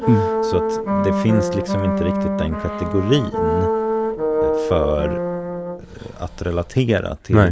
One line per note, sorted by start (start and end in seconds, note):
0.00 0.82 A3
0.85 1.26 G3
1.26 1.66 F3
1.66 2.48 G3
2.50 3.31 G#3
3.31 4.13 A3
4.17 4.96 D#3
4.96 5.78 F3